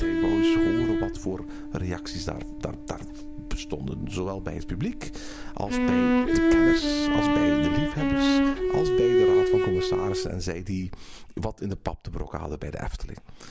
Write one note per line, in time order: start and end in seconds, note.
0.00 1.12 E4
1.12 5.69 D4
5.69 6.26 B3
6.28 6.81 E4
6.81 7.95 D4
7.98 8.55 C#4
8.56 10.27 F#4